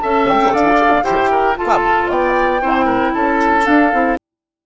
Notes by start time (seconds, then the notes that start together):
0.00 C#4 A4 E5 A5
0.28 G5
0.53 D4 D5 F5
1.02 E4 G4 C5 G5
1.30 A#4
1.55 F4 A4 A5
2.10 B3 D5 G5
2.61 C4 E4 C5
2.85 A#4
3.13 C#4 A4 A5
3.62 D4 F5
3.92 C4 E4